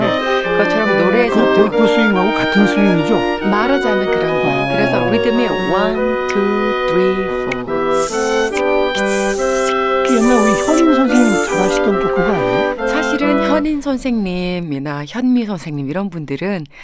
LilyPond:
<<
  \new Staff \with { instrumentName = "oboe" } { \time 4/4 \tempo 4 = 141 dis''4 d''2 c''4 | f''4 g''4. gis''8 ais''4 | fis''2 gis''2 | ais''2 dis''2~ |
dis''2 e''4 fis''4 | g''2 e''2 | d''4 e''4 f''4 g''8 f''8 | e''8 f''8 g''4 f''4 e''4 | }
  \new Staff \with { instrumentName = "clarinet" } { \time 4/4 d''8 c''4. b'4 g'4 | ais'1~ | ais'4 dis''2 cis''4~ | cis''2 b'2~ |
b'2 g'4 a'4 | g'4 b'4 c''2 | d''4. c''8 b'8 a'8 g'4~ | g'2 c''4 b'4 | }
  \new Staff \with { instrumentName = "horn" } { \time 4/4 dis'8 g'8 gis'8 d'8 g'8 f'8 dis'4 | d'4 dis'4 f'8 dis'8 f'4 | fis'2. f'8 dis'16 f'16 | fis'1~ |
fis'2 b4 c'4 | d'4 g'2.~ | g'2 f'4 d'4 | c'4 d'4 c'4 e'4 | }
  \new Staff \with { instrumentName = "bassoon" } { \time 4/4 c'4 f4 g4 c4 | ais4 dis'4 d'2 | dis'8 cis'8 b8 ais8 b8 gis8 cis'8 b8 | ais8 gis8 fis4 b2~ |
b4 b,4 e4 a4 | b4 g4 c'2 | b4 c'4 d'4 b4 | c'4 b4 a4 g4 | }
>>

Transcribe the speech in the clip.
예, 예. 그것처럼 노래에서도. 그 골프 스윙하고 같은 스윙이죠? 말하자면 그런 거야. 어. 그래서 리듬이 1, 2, 3, 4, 옛날 우리 현인 선생님 잘 하시던 거 그거 아니에요? 사실은 현인 선생님이나 현미 선생님 이런 분들은